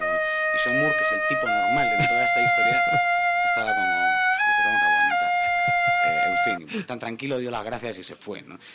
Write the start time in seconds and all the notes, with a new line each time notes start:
0.00 D#5
1.45 F5
3.66 F#5
4.38 G#5
5.10 F5